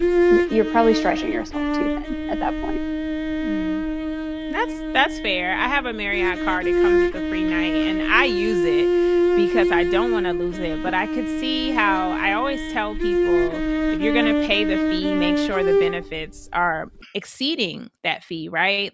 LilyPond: \new Staff \with { instrumentName = "viola" } { \time 4/4 \tempo 4 = 120 f'4 dis'2 d'4 | dis'1~ | dis'1~ | dis'16 f'8 dis'8 f'4 dis'4.~ dis'16~ |
dis'16 f'2.~ f'8.~ | f'4 dis'2.~ | dis'2 f'4 dis'4 | d'4 dis'4 d'4 g'4 | }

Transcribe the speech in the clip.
you're probably stretching yourself too thin at that point. That's that's fair. I have a Marriott card. It comes with a free night, and I use it because I don't want to lose it. But I could see how I always tell people if you're going to pay the fee, make sure the benefits are exceeding that fee, right?